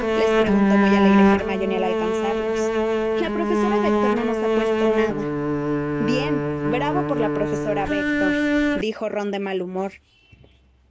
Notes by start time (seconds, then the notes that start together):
0.00 A3
0.47 G3
1.40 A3
3.26 G#3
4.17 A3
5.09 D3
7.87 D4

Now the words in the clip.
les preguntó muy alegre Hermione al alcanzarlos. La profesora Vector no nos ha puesto nada. Bien, bravo por la profesora Vector, dijo Ron de mal humor.